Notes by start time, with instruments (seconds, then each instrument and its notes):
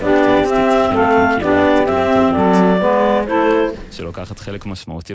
0.00 cello B3, clarinet D4 D5, saxophone G4
0.44 cello C4, clarinet E5
0.50 clarinet C4
0.91 cello A3, saxophone A4, clarinet F5
1.40 cello B3, clarinet D4 D5, saxophone G4
1.85 clarinet C4 E5, cello C4
2.32 cello F#3, saxophone A4, clarinet D5
2.79 cello G#3, clarinet B3, saxophone B4
3.25 cello A3, clarinet E4 C5, saxophone A4